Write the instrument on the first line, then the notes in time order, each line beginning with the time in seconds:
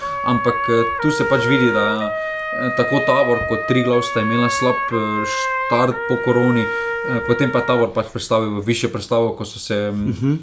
trumpet
0.00 C#5
0.98 A#4
1.99 D#5
3.91 C#5
4.91 C5
5.91 A#4